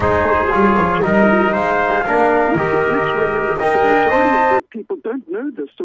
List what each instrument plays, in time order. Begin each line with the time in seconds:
0.00 double bass G#3, trombone D#4, trumpet G#4, flute C5
0.50 double bass G3, trombone F4, flute C#5
0.77 double bass F3
1.01 double bass G3, trombone D#4, trumpet A#4, flute D#5
1.52 double bass G#3, trumpet C5, flute F5
2.06 double bass A#3, trombone D4, trumpet A#4
2.55 double bass D#3, trombone G4, flute D#5
3.58 double bass D#4, trombone A#4, trumpet D#5, flute G5
3.82 double bass D4
4.08 double bass C4, trombone C5, flute A5